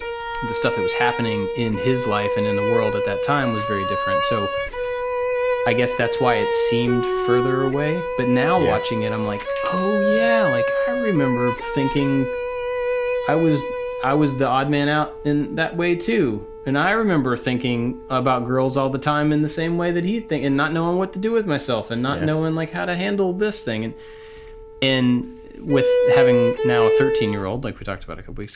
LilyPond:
\new Staff \with { instrumentName = "violin" } { \time 4/4 \tempo 4 = 70 ais'2 b'2 | cis''4. b'4. ais'4 | fis'4 b'2 cis''4~ | cis''4 b'8 ais'8 b'2~ |
b'4 a'2.~ | a'1~ | a'1~ | a'2 b'4 a'4 | }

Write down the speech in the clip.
the stuff that was happening in his life and in the world at that time was very different. So I guess that's why it seemed further away. But now Yeah. watching it, I'm like, oh yeah, like I remember thinking I was I was the odd man out in that way too. And I remember thinking about girls all the time in the same way that he think and not knowing what to do with myself and not Yeah. knowing like how to handle this thing and and with having now a 13 year old like we talked about a couple weeks